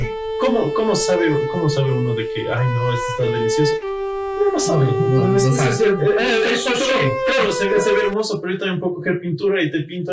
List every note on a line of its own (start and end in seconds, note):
0.02 2.56 A4
2.56 3.20 B4
3.21 3.81 A4
3.81 6.84 G4
6.86 7.48 C5
7.48 8.12 B4